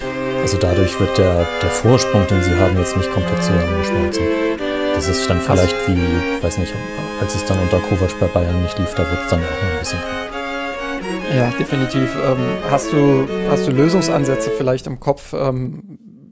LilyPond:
<<
  \new Staff \with { instrumentName = "violin" } { \time 4/4 \tempo 4 = 131 c''4. d''8 dis''4 f''4 | dis''4 f''4 dis''8 d''4.~ | d''4 c''4 d''4 e''4 | f''4 g''4 gis''2~ |
gis''2~ gis''8 dis''4 f''8~ | f''8 fis''4 gis''8 fis''8 f''4 fis''8 | ais''8 gis''4 fis''8 e''4 dis''4 | cis''4 dis''4 e''4 cis''4 | }
  \new Staff \with { instrumentName = "violin" } { \time 4/4 g'2 c''4 d''4 | c''4. b'8 c''2 | b'4 a'4 g'2 | gis'4 ais'4 c''2~ |
c''2.~ c''8 cis''8~ | cis''4. dis''4 cis''4. | ais'16 cis''16 c''8 cis''8 dis''4 cis''4 c''8 | cis''8 b'8 a'4 b'4. a'8 | }
  \new Staff \with { instrumentName = "viola" } { \time 4/4 dis'4. f'8 g'4 gis'4 | g'4 f'4 g'4 gis'4 | g'8 f'8 e'4 d'4 c'4~ | c'4 cis'4 dis'2~ |
dis'2~ dis'8 gis'4.~ | gis'8 ais'4 gis'2 cis'8 | fis'16 e'16 dis'8 cis'8 dis'8 e'8 gis'8 a'8 gis'16 fis'16 | e'4 fis'4 e'2 | }
  \new Staff \with { instrumentName = "cello" } { \time 4/4 c4 c'2 b4 | c'4 d'4 c'4 f4 | g4 a4 b4 c'4~ | c'4 ais4 gis2~ |
gis2.~ gis8 cis'8~ | cis'8 c'8 ais8 c'4 cis'4 ais8 | fis8 gis8 ais8 c'8 cis'4 fis8 gis8 | a8 gis8 fis4 gis8 e8 a4 | }
>>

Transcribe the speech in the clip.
also dadurch wird der, der Vorsprung, den sie haben, jetzt nicht komplett zusammengeschmolzen. Das ist dann vielleicht Hast wie, weiß nicht, als es dann unter Kovac bei Bayern nicht lief, da wurde es dann ja auch mal ein bisschen knapp. Ja, definitiv. Ähm, hast, du, hast du Lösungsansätze vielleicht im Kopf, ähm,